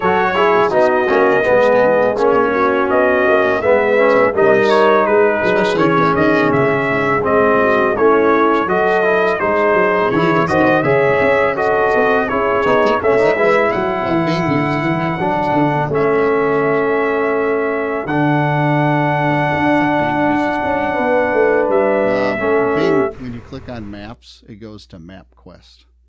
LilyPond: <<
  \new Staff \with { instrumentName = "trumpet" } { \time 4/4 \tempo 4 = 83 cis''4 dis''2 cis''4 | dis''4 e''4 dis''8 cis''8 b'4 | cis''8 dis''8 e''4 dis''4 cis''4 | dis''4 c''4 cis''8 dis''8 e''4 |
dis''4 cis''4 e''4 fis''4~ | fis''2 e''2~ | e''4 fis''2.~ | fis''2 e''2 | }
  \new Staff \with { instrumentName = "horn" } { \time 4/4 a'8 gis'8 fis'4 gis'4. fis'8~ | fis'4 b'4 ais'4 gis'4~ | gis'2~ gis'8 fis'8 e'4 | a'4 gis'4. c''8 cis''4 |
a'4 gis'4 cis''8 b'8 a'4~ | a'1~ | a'1~ | a'4 b'2 a'8 g'8 | }
  \new Staff \with { instrumentName = "trombone" } { \time 4/4 fis'8 e'8 dis'8 cis'8 b4 cis'4~ | cis'4 b8 cis'8 dis'2 | cis'2 c'4 cis'4 | fis'8 e'8 dis'4 e'8 fis'8 gis'4 |
fis'4 e'8 dis'8 cis'16 dis'16 e'4.~ | e'4 d'4 cis'2~ | cis'4 d'2.~ | d'2. cis'4 | }
  \new Staff \with { instrumentName = "tuba" } { \time 4/4 fis4 b8 ais8 gis4 ais4 | b8 ais8 gis4 g4 gis8 fis8 | e8 dis8 cis4 gis4 a4 | fis4 gis8 fis8 e8 dis8 cis8 cis'8~ |
cis'8 c'8 cis'8 b8 a8 gis8 fis8 e8 | d8 e8 fis8 d8 a2~ | a4 d2 d'4~ | d'8 cis'8 b8 a8 g4 a4 | }
>>